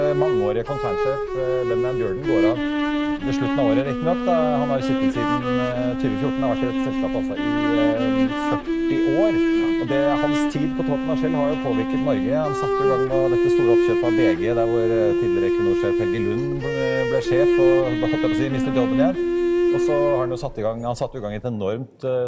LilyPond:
\new Staff \with { instrumentName = "viola" } { \time 4/4 \tempo 4 = 94 fis'4 gis'4 fis'4. e'8 | d'4 cis'4 b4. c'8 | d'8 b8 c'2~ c'8 d'8~ | d'8 c'8 d'8 e'2 d'8~ |
d'8 c'2. g'8~ | g'8 f'4. e'8 f'4.~ | f'2 ais'4 f'4 | dis'4 c'4 f'2 | }